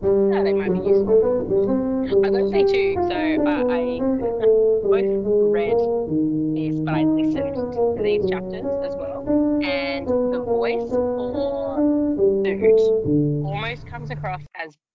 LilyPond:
\new Staff \with { instrumentName = "tuba" } { \time 4/4 \tempo 4 = 143 g4. fis8 g8 a8 b8 g8 | c'4 g4 g'4 f'8 dis'8 | d'8 b4 c'8 ais8 a4 g8~ | g8 gis4 ais4 dis4.~ |
dis8 dis'4 cis'8 b8 ais8 gis8 fis8~ | fis8 cis'4. d'4 cis'4 | b4 ais4 b4 cis'4 | d'4 g4 a4 d4 | }